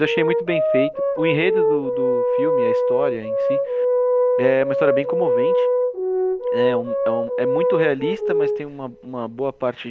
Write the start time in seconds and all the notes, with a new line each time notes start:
0.00 A#4
0.46 D#5
0.94 C#5
1.15 B4
1.38 A4
1.82 B4
3.21 C#5
3.66 B4
4.58 C#5
5.03 B4
5.94 F#4
6.39 B4
6.84 C#5
7.27 B4
7.99 A4
8.18 G#4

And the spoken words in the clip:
eu achei muito bem feito. O enredo do, do filme, a história em si, é uma história bem comovente. É, um, é, um, é muito realista, mas tem uma, uma boa parte